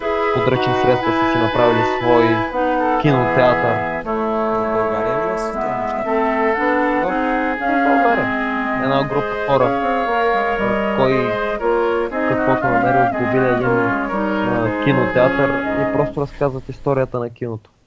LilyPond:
<<
  \new Staff \with { instrumentName = "flute" } { \time 4/4 \tempo 4 = 119 e''4 fis''4 gis''4 a''4 | gis''4 fis''4 e''2 | cis''2. e''4~ | e''4 fis''2 f''4 |
dis''2. f''4~ | f''4 dis''2 cis''4 | dis''4 f''4 dis''4 cis''4~ | cis''4 c''4 cis''4 dis''4 | }
  \new Staff \with { instrumentName = "oboe" } { \time 4/4 b'1~ | b'4. a'8 gis'2 | e'1 | a'2 gis'2~ |
gis'2 c''4 cis''4~ | cis''2 c''4 ais'4 | gis'8 fis'8 f'8 g'8 gis'8 fis'8 f'4 | ais'4 gis'2. | }
  \new Staff \with { instrumentName = "clarinet" } { \time 4/4 gis'4 fis'4 e'4 fis'4 | e'4 dis'4 b2 | a2. b4 | c'4 d'4 dis'4 cis'4 |
c'2 gis'2 | ais'2 gis'4 f'4 | dis'4 gis8 ais8 c'4 cis'4 | dis'2 cis'2 | }
  \new Staff \with { instrumentName = "bassoon" } { \time 4/4 e'4 dis'4 e'4 dis'4 | e'4 b4 e2 | a2. gis4 | a4 b4 c'4 cis'4 |
gis2. cis'8 c'8 | ais8 gis8 g4 gis4 ais4 | c'4 cis'4 gis4 ais8 gis8 | g4 gis8 fis8 f8 cis8 gis,4 | }
>>